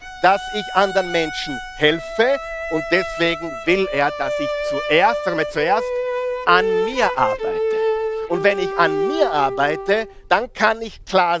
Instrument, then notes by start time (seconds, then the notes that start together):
violin
0.00 F#5
1.86 E5
3.67 D5
5.55 B4
6.46 A4
6.94 B4
7.16 C5
7.38 A4
8.29 G4